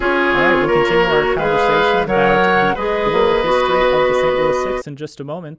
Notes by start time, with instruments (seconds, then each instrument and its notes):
0.00 bassoon C#4, clarinet F4, oboe G#4, flute C#5
0.33 bassoon C4
0.67 bassoon A#3, oboe A#4
1.05 clarinet F#4
1.37 bassoon G#3, clarinet G#4, oboe B4, flute F5
2.06 bassoon F#3, clarinet A#4, oboe C#5, flute F#5
2.74 bassoon G#3, clarinet G#4, oboe B4, flute D#5
3.12 bassoon A#3
3.44 bassoon B3, clarinet F#4